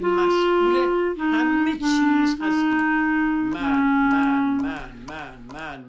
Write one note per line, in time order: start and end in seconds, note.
0.00 1.16 F4
1.16 1.75 D#4
1.78 2.37 D4
2.37 3.56 D#4
3.57 4.76 C#4